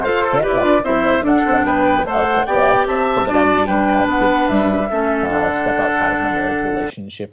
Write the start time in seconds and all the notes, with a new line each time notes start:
0.00 F4 A4 C5 F5
0.24 A4
0.41 E4 G4 B4 D5
0.59 D4 F4
0.83 C4 E4 C5 E5
1.22 D4 A4 F#5
1.46 C4
1.64 B3 B4 G5
2.04 A3 A4 C5 F#5
2.45 B3 G4 D5 G5
2.86 C4 E5 A5
3.28 D4 F#4 D5
3.66 G3 D4 B4 G5
4.06 B3 F#5
4.47 G3 E5
4.90 A3 C#4 A4
5.28 D3 D4 F#5